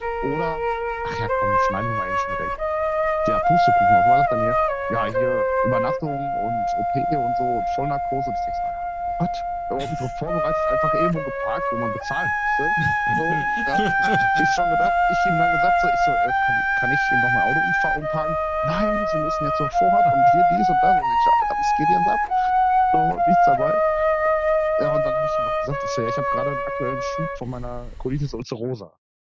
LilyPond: \new Staff \with { instrumentName = "flute" } { \time 4/4 \tempo 4 = 70 ais'4. c''8 cis''4 dis''4 | f''4 dis''8 cis''8 c''4 f''4~ | f''1 | dis''4 cis''4 gis''2 |
g''4 f''2 g''4~ | g''4 dis''2 f''4 | fis''8 ais''8 gis''4 fis''4 f''8 dis''8~ | dis''2 cis''2 | }